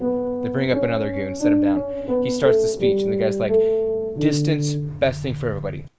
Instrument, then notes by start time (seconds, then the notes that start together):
tuba
0.00 B3
0.73 C#4
1.40 D4
1.73 C#4
2.08 B3
2.42 A3
2.80 G3
3.48 A3
4.16 D3